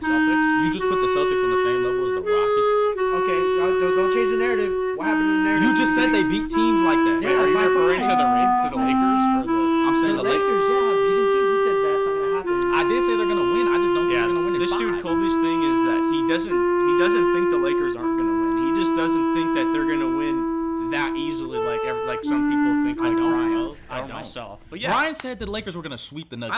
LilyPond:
\new Staff \with { instrumentName = "clarinet" } { \time 4/4 \tempo 4 = 81 dis'4 fis'2 gis'4 | fis'2~ fis'8. dis'4~ dis'16~ | dis'8. e'4 fis'4 b4 c'16~ | c'8. e'4 g'2~ g'16~ |
g'8. f'2.~ f'16~ | f'16 e'2 f'4.~ f'16~ | f'16 e'2.~ e'8.~ | e'4 a'4 d'4 e'4 | }